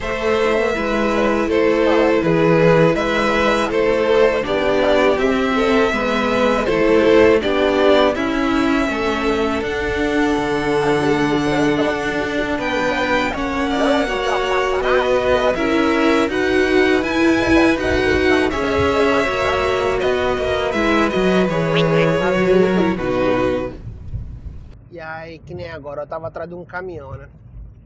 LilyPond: <<
  \new Staff \with { instrumentName = "violin" } { \time 4/4 \tempo 4 = 81 e''2 c''4 b'4 | e''4 c''4 d''4 e''4~ | e''4 c''4 d''4 e''4~ | e''4 fis''2.~ |
fis''4 g''4 fis''2 | dis''4 e''4 fis''4 gis''4 | fis''4 e''2 dis''4 | e''8 dis''8 cis''2 b'4 | }
  \new Staff \with { instrumentName = "violin" } { \time 4/4 c''4 b'4 a'4 gis'4 | b'4 a'4 g'4. a'8 | b'4 a'4 g'4 e'4 | a'1~ |
a'4 b'4 cis''8 d''8 cis''4 | b'4 ais'4 b'2~ | b'4 cis''2 b'4~ | b'2~ b'8 ais'8 fis'4 | }
  \new Staff \with { instrumentName = "viola" } { \time 4/4 a'4 e'2.~ | e'2 d'4 c'4 | b4 e'4 d'4 cis'4~ | cis'4 d'2.~ |
d'2 cis'4 fis'4~ | fis'4 e'4 fis'4 e'4 | fis'4 gis'4 fis'2 | e'8 fis'8 gis'4 fis'8. e'16 dis'4 | }
  \new Staff \with { instrumentName = "cello" } { \time 4/4 a4 gis4 a4 e4 | gis4 a4 b4 c'4 | gis4 a4 b4 cis'4 | a4 d'4 d2 |
d'4 b4 ais2 | b4 cis'4 dis'4 e'4 | dis'4 cis'4 ais4 b8 ais8 | gis8 fis8 e4 fis4 b,4 | }
>>